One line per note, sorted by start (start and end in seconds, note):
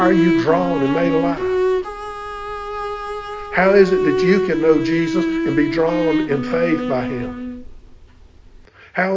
0.00 0.45 E4
0.45 1.35 C#4
1.37 1.82 F#4
1.84 3.60 G#4
3.60 4.50 F#4
4.51 5.86 E4
5.86 6.27 D#4
6.27 7.62 B3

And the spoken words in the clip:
are you drawn and made alive? How is it that you can know Jesus and be drawn in faith by him? How